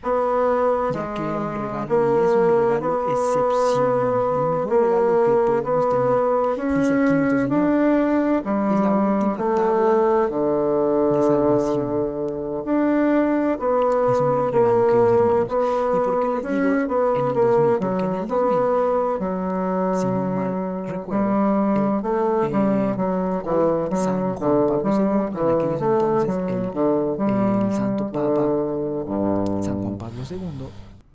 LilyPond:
\new Staff \with { instrumentName = "bassoon" } { \time 4/4 \tempo 4 = 64 b4 gis4 ais4 b4~ | b4 ais4 b4 cis'4 | d'4 g4 a4 d4~ | d4. d'4 b4 ais8~ |
ais8 b4 cis'8 b8 ais8 fis8 b8~ | b8 fis2 g4 a8 | g8 fis8 e8 fis8 d8 g8 e8 a8 | fis8 d8 g4 d4 g,4 | }